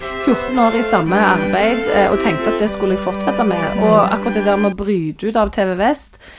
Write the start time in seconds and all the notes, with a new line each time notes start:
0.00 C4 G4 C5 E5
0.25 B3
0.53 A3 A4 F5
1.05 G3 D4 B4 G5
1.56 A3 C4 A4 F5
1.84 B3 D4
2.09 C4 E4 G4 E5
2.37 F4 A4
2.62 G3 G4 B4 D5
4.19 D4 G5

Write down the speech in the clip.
14 år i samme arbeid eh, og tenkte at det skulle jeg fortsette med. Og akkurat det der med å bryte ut av TV Vest,